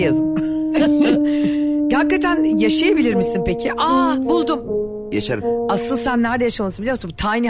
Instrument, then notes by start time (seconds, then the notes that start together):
tuba
0.00 D#4
0.76 D4
2.29 D#4
3.11 A#3
3.87 C4
4.25 A#3
4.66 G#3
5.41 A#3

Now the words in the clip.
yazın. Hakikaten yaşayabilir misin peki? Aa buldum. Yaşarım. Asıl sen nerede yaşamalısın biliyor musun? Bu tiny